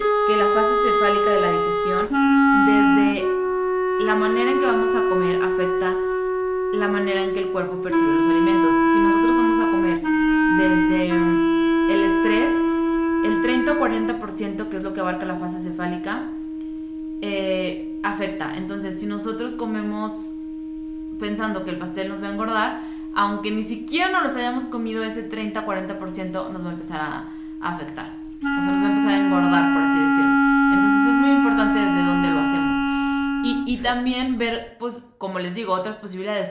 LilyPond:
\new Staff \with { instrumentName = "clarinet" } { \time 4/4 \tempo 4 = 57 gis'2 cis'4 fis'4~ | fis'2.~ fis'8 e'8~ | e'4. dis'4 e'4.~ | e'4. dis'2~ dis'8~ |
dis'1~ | dis'1~ | dis'2. cis'4~ | cis'1 | }